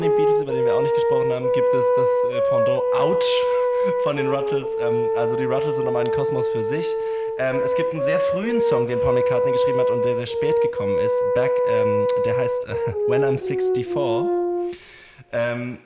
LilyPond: \new Staff \with { instrumentName = "horn" } { \time 4/4 \tempo 4 = 130 gis'4 ais'2 b'4~ | b'4 cis''4 b'2~ | b'4 a'8 gis'8 a'2~ | a'1~ |
a'16 b'4 cis''4 ais'4 b'8.~ | b'2~ b'16 ais'4 b'8.~ | b'2.~ b'8 ais'8 | gis'4 fis'4 f'2 | }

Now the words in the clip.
den Beatles, über den wir auch nicht gesprochen haben, gibt es das äh, Pendant Ouch von den Ruttles. Ähm, also die Ruttles sind nochmal ein Kosmos für sich. Ähm, es gibt einen sehr frühen Song, den Paul McCartney geschrieben hat und der sehr spät gekommen ist. Back, ähm, der heißt äh, When I'm 64. Ähm,